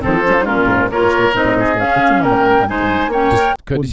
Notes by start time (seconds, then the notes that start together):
0.00 F3 C4 A4 C5
0.25 C#4
0.37 D#4
0.44 A#2 C#4 F4 A#4
0.89 A#3 F4 A#4 C#5
1.32 C4 D#4 D#5
1.59 G#4
1.77 C#4 F5
2.22 A#3 A#4 G5
2.67 G#3 D#4 C5 G#5
3.07 A#3 C#4 C#5 G5
3.35 A#4